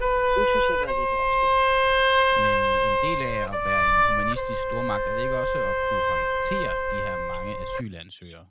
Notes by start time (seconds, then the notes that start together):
0.00 B4
0.87 C5
3.51 D5
4.36 C5